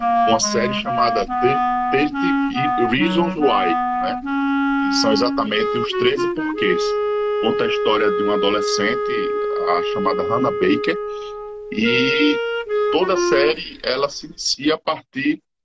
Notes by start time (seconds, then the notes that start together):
0.00 A#3
0.40 G#3
0.83 A#3
1.27 B3
2.11 C#4
2.52 B3
2.95 F#3
3.38 B3
4.22 C#4
5.49 G#4
5.89 F#4
6.15 F4
6.34 D#4
6.53 G#4
11.83 A#4
12.66 G#4
12.99 F#4
13.11 F4